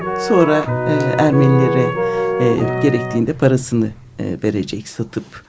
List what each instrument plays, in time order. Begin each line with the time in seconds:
0.00 tuba F#3, trombone F#4, horn A#4, trumpet C#5
0.38 trombone E4
0.64 tuba B2, trombone D#4, horn F#4, trumpet B4
1.29 tuba E3, trombone B3, horn G#4, trumpet C#5
1.93 tuba F#3, trombone A#3, horn F#4
2.56 tuba B2, trombone F#3, trumpet D#5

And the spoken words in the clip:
Sonra e, Ermenilere e, gerektiğinde parasını e, verecek satıp